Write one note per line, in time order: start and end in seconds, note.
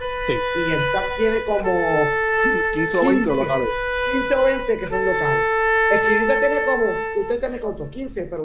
0.00 1.63 B4
1.63 3.27 A4
3.28 4.90 B4
4.90 7.37 A4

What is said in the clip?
Sí. Y el tap tiene como 15 o 20 locales. 15 o 20 que son locales. Esquinita tiene como, usted tiene como 15, pero